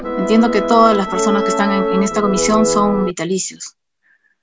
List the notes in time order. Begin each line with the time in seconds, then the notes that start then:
0.00 G#3 B3 E4 E5
1.04 A3 C#4 A4
2.09 E3 B3 G#4